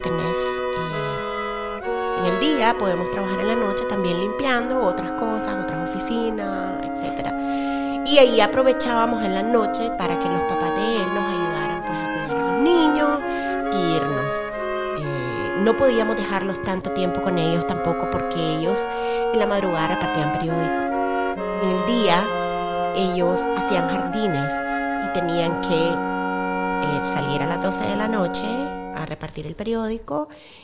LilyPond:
<<
  \new Staff \with { instrumentName = "flute" } { \time 4/4 \tempo 4 = 66 dis''4 e''4 fis''8 e''8 dis''4~ | dis''4 fis''2 f''4~ | f''4 dis''4 f''4 g''4 | gis''4. fis''4 f''4 dis''8~ |
dis''8 cis''2 f''4.~ | f''8 fis''4 gis''8 fis''8 f''4 dis''8~ | dis''8 f''4 fis''4 f''4. | fis''1 | }
  \new Staff \with { instrumentName = "oboe" } { \time 4/4 b'2 cis''4 b'4~ | b'4 gis'2.~ | gis'2. cis''4~ | cis''4 c''8 ais'4 gis'8 cis''4 |
c''8 gis'2 cis''4.~ | cis''4. c''4 gis'8 ais'8 c''8~ | c''4. ais'4 gis'4. | ais'1 | }
  \new Staff \with { instrumentName = "clarinet" } { \time 4/4 fis'4 gis'4 fis'2~ | fis'4 dis'2. | cis'4 dis'2 cis'8 dis'8 | f'4 dis'8 cis'8 dis'8 f'16 fis'16 gis'4 |
fis'8 f'2 gis'4.~ | gis'8 ais'4 dis'4 f'8 fis'8 gis'8~ | gis'4. cis'2~ cis'8~ | cis'1 | }
  \new Staff \with { instrumentName = "bassoon" } { \time 4/4 b4 gis4 ais4 b4~ | b4 c'2 cis'4~ | cis'2~ cis'8 c'8 ais4 | gis4. ais8 c'8 cis'4 gis8~ |
gis8 cis2 cis'4 c'8~ | c'8 ais4 gis4 cis'4 fis8~ | fis8 f4 ais8 c'8 cis'4 cis8 | fis1 | }
>>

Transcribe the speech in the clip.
tenés eh, en el día, podemos trabajar en la noche también limpiando otras cosas, otras oficinas, etcétera. Y ahí aprovechábamos en la noche para que los papás de él nos ayudaran pues a cuidar a los niños e irnos. Eh, no podíamos dejarlos tanto tiempo con ellos tampoco porque ellos en la madrugada repartían periódico. Y en el día ellos hacían jardines y tenían que eh, salir a las 12 de la noche a repartir el periódico